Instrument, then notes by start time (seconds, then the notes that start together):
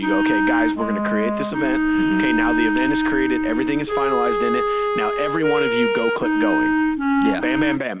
clarinet
0.00 D#4
0.75 G#3
1.51 D#4
3.86 G#4
5.40 A#4
6.19 D#4
6.97 C#4
7.37 D#4